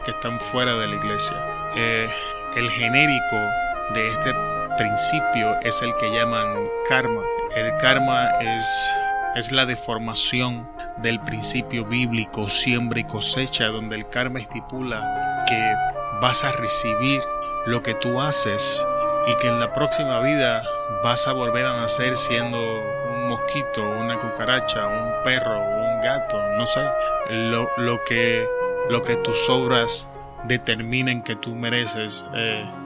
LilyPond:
\new Staff \with { instrumentName = "flute" } { \time 4/4 \tempo 4 = 64 dis''2. f''4 | dis''4 f''4 d''4 ais'4 | dis''8 f''8 g''4 f''2~ | f''1 |
fis''4 d''2 cis''4 | d''4 e''4 d''2 | cis''2 dis''4 e''4 | dis''4 cis''4 b'4 ais'4 | }